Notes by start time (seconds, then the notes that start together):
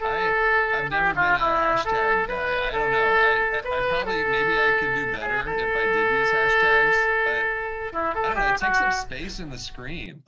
0.00 A4
0.90 G4
1.15 F4
1.39 E4
1.84 A4
2.28 B4
2.72 A4
3.64 B4
4.05 A4
5.20 G#4
5.45 A4
7.92 E4
8.14 A4
8.35 G4
8.60 F#4